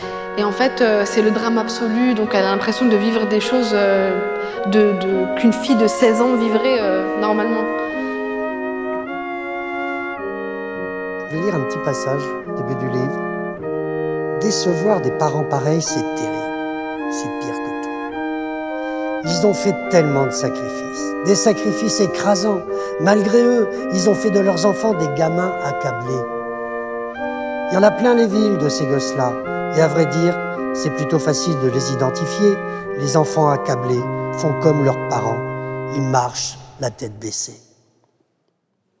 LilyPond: <<
  \new Staff \with { instrumentName = "trumpet" } { \time 4/4 \tempo 4 = 53 cis''2 dis''4 f''4 | fis''4 f''4 dis''2 | f''4 dis''2 d''4 | dis''2 g''4 gis''4 |
g''4 f''4 dis''2 | d''4 dis''4 f''4 d''4 | g''4 dis''4 f''4 dis''8 d''8~ | d''2 c''2 | }
  \new Staff \with { instrumentName = "horn" } { \time 4/4 ais'2 b'2 | cis''8 dis''8 cis''8 gis'8 ais'4 gis'8 fis'8 | f'4 ais'4 gis'8 fis'8 f'4 | g'2 ais'2~ |
ais'8 c''8 d''4. b'8 c''4 | b'4 c''2 ais'4 | d''4 c''2.~ | c''4 b'4 g'2 | }
  \new Staff \with { instrumentName = "trombone" } { \time 4/4 fis'2. gis'4 | fis'8 dis'8 f'4 fis'8 f'8 dis'4 | cis'2 c'4 gis4 | ais2 dis'4 f'4 |
dis'4 d'8 g'2~ g'8~ | g'2 f'2 | d'4 g'4 gis'4 g'4 | gis'4 g'8 f'8 dis'2 | }
  \new Staff \with { instrumentName = "tuba" } { \time 4/4 fis2 b4 ais8 gis8 | ais8 c'8 cis'4 dis'4 c'4 | cis'4 g8 fis8 gis4 f4 | dis2 dis'4 d'4 |
dis'4 b4 c'8 d'8 dis'8 f'8 | g'4 c'4 a4 ais4 | b4 c'4 f4 c'4 | f4 g4 c2 | }
>>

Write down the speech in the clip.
Et en fait, c'est le drame absolu. Donc, elle a l'impression de vivre des choses qu'une fille de 16 ans vivrait normalement. Je vais lire un petit passage début du livre. Décevoir des parents pareils, c'est terrible. C'est pire que tout. Ils ont fait tellement de sacrifices, des sacrifices écrasants. Malgré eux, ils ont fait de leurs enfants des gamins accablés. Il y en a plein les villes de ces gosses-là. Et à vrai dire, c'est plutôt facile de les identifier. Les enfants accablés font comme leurs parents, ils marchent la tête baissée.